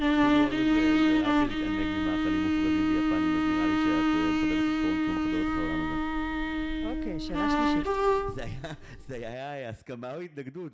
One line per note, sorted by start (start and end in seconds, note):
0.00 0.49 D4
0.51 1.24 D#4
1.24 1.48 D4
1.49 7.34 D#4
7.34 7.82 D4
7.84 8.33 G4